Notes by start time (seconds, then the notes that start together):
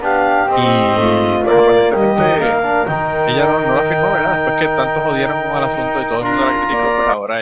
0.00 B3 D4 G4 F5
0.46 C4 D#5
0.95 A3 F4
1.44 A#3 D5
1.92 G3 G4 D#5
2.16 D#3 D#4
2.37 A#3 A#4 F5
2.62 D4
2.86 D#3 D#4 G5
5.73 D#4
6.21 D4 F4 A#5
6.69 A#3 D5